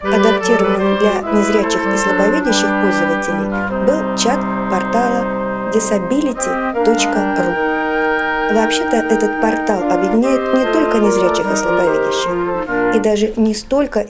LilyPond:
<<
  \new Staff \with { instrumentName = "flute" } { \time 4/4 \tempo 4 = 147 d''2. e''4 | c''2 b'2~ | b'4 c''2.~ | c''2.~ c''8 dis''8~ |
dis''8 f''4 g''2~ g''8~ | g''1 | f''4 dis''2 d''4 | dis''8 d''8 c''2 ais'4 | }
  \new Staff \with { instrumentName = "oboe" } { \time 4/4 b'4 a'8 b'8 c''4 b'4 | a'2 g'2~ | g'8 f'8 dis'2.~ | dis'2.~ dis'8 g'8~ |
g'8 ais'2.~ ais'8~ | ais'1~ | ais'4 c''2 ais'4~ | ais'2~ ais'8 a'8 f'4 | }
  \new Staff \with { instrumentName = "clarinet" } { \time 4/4 g'4 a'4 g'8 fis'8 e'4~ | e'4 d'2. | g1~ | g2.~ g8 c'8~ |
c'8 d'2 dis'4.~ | dis'1 | f'4 g'4 f'2 | dis'8 f'8 g'4 f'8. dis'16 d'4 | }
  \new Staff \with { instrumentName = "bassoon" } { \time 4/4 g4 fis4 g4 gis4 | a8 g8 fis4 g2 | g,4 c2.~ | c2.~ c8 c'8~ |
c'8 ais8 gis8 g8 f8 dis4.~ | dis2. dis'4 | d'4 c'4 a4 ais8 a8 | g8 f8 dis4 f4 ais,4 | }
>>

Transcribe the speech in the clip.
адаптированным для незрячих и слабовидящих пользователей, был чат портала disability.ru. Вообще-то этот портал объединяет не только незрячих и слабовидящих, и даже не столько